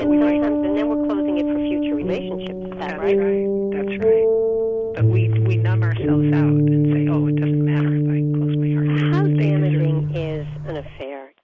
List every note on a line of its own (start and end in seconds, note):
0.00 2.00 D4
2.01 3.00 F#3
3.00 3.99 G3
3.99 4.98 A3
4.98 5.98 A2
6.00 10.00 D3